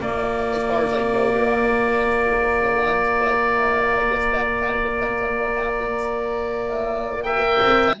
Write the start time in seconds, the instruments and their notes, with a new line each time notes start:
0.00 double bass A#3, horn F4, oboe D5 A#5
7.22 horn A#4, oboe E5 G5
7.61 double bass C4